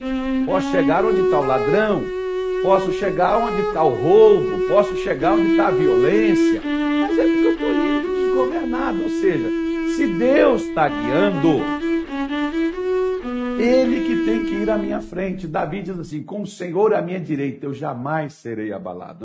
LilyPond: \new Staff \with { instrumentName = "viola" } { \time 4/4 \tempo 4 = 127 c'4 cis'4 fis'4 gis'4 | fis'2. gis'4 | fis'2. e'4 | fis'4 e'4 d'4 e'4 |
d'4 fis'4 e'2~ | e'2. d'4 | cis'8 d'8 e'8 cis'8 d'8 e'8 fis'4 | b4 e'2. | }